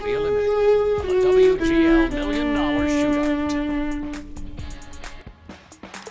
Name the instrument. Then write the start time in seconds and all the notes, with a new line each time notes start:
viola
0.00 G#4
1.03 F#4
1.59 E4
2.10 D4